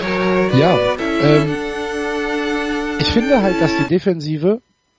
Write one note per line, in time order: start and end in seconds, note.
0.00 0.49 F#3
0.00 0.98 F#4
0.00 0.50 A#4
0.00 0.48 C#5
0.48 0.99 B3
0.48 0.97 B4
0.48 0.97 D5
0.97 1.46 C#4
0.97 1.46 E4
0.97 3.87 A4
0.97 1.46 E5
1.46 3.39 D4
1.46 3.40 D4
1.46 3.16 F#5
3.19 3.42 G5
3.39 3.89 C#4
3.39 3.88 E4
3.39 3.89 A5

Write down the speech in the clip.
Ja, ähm, ich finde halt, dass die Defensive